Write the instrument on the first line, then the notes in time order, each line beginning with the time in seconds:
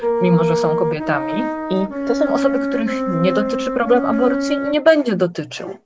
bassoon
0.00 A#3
0.98 D#4
1.89 C#4
2.84 C4
3.83 C#4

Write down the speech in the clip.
mimo że są kobietami. I to są osoby, których nie dotyczy problem aborcji i nie będzie dotyczył.